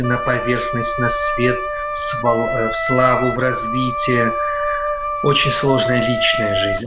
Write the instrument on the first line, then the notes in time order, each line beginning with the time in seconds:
flute
0.02 D5
2.24 E5
3.40 D5
5.66 E5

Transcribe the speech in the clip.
на поверхность, на свет, в славу, в развитие. Очень сложная личная жизнь.